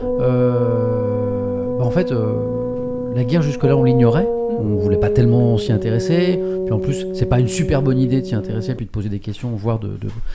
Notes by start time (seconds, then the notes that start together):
0.00 B3
3.61 A#3
4.64 G#3
5.66 F#3